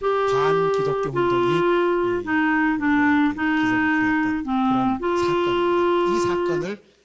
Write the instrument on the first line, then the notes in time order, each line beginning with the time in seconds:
clarinet
0.01 G4
1.12 F4
2.24 D#4
2.78 D4
3.35 D#4
4.43 C4
4.99 F4